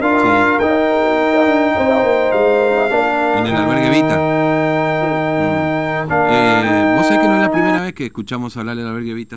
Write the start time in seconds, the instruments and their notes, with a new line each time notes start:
0.00 tuba D4, trombone F4, horn A#4, trumpet F5
0.59 tuba D#4, trombone D#4, trumpet G5
1.45 tuba D4
1.75 tuba C4, horn C5
2.02 tuba A#3
2.31 tuba G#3, trumpet F5
2.89 tuba A#3, trombone D4, horn A#4
3.47 tuba D#3, trombone D#4, trumpet G5
6.08 tuba A#3, trombone D4, trumpet F5
6.62 tuba D#4, trombone D#4, trumpet G5
7.52 trumpet G#5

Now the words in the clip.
sí. en la albergue Vita. La estábamos muy mal ahí. ¿En el albergue Vita? Sí. Mm. Eh, Vos sabés que no es la primera vez que escuchamos hablar del albergue Vita.